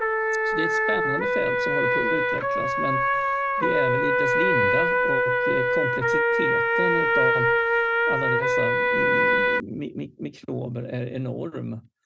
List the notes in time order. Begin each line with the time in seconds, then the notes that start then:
0.00 A4
1.20 B4
2.41 C#5
3.61 B4
6.01 A#4
8.41 B4